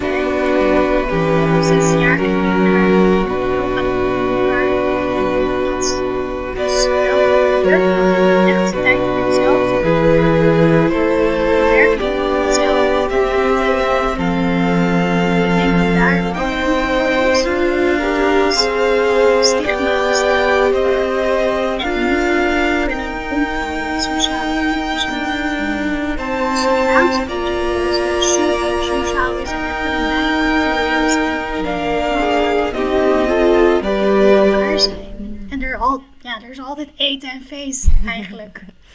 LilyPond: <<
  \new Staff \with { instrumentName = "violin" } { \time 4/4 \tempo 4 = 55 b'2 ais'4 b'4~ | b'2 d''4 cis''4 | b'2 c''4 d''4 | e''4 f''2 g''4 |
f''2 g''4 dis''4 | f''4 g''2. | a''4 ais''2 g''4~ | g''4 f''4 dis''4 d''4 | }
  \new Staff \with { instrumentName = "violin" } { \time 4/4 fis'4 g'4 fis'2~ | fis'2 b'4 ais'4 | fis'4 gis'4 a'4 g'4~ | g'4 a'2 c''4~ |
c''8 ais'8 c''4 d''4 c''4 | ais'1 | c''4 d''2 ais'4~ | ais'4. gis'8 g'8 a'8 b'4 | }
  \new Staff \with { instrumentName = "viola" } { \time 4/4 d'4 cis'2 d'4~ | d'2 fis'2 | d'4 e'2 d'4 | c'2. dis'4 |
f'8 g'8 gis'4 g'2 | f'4 dis'2.~ | dis'4 f'2 dis'4~ | dis'4 d'4 dis'8 f'8 g'4 | }
  \new Staff \with { instrumentName = "cello" } { \time 4/4 b4 e4 fis4 b,4~ | b,2 b4 fis4 | b,4 e4 a4 b4 | c'4 f2 c'4 |
d'4 c'4 b4 c'4 | d'4 dis'2 d'4 | c'4 ais2 dis'4~ | dis'4 ais4 c'4 g4 | }
>>